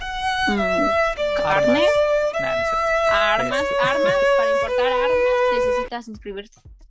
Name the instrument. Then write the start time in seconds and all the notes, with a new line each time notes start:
violin
0.00 F#5
0.57 E5
1.17 D5
2.33 E5
3.50 C#5
4.67 B4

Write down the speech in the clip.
mm, carne. Armas. no es cierto. Armas, este. armas, para importar armas necesitas inscribirte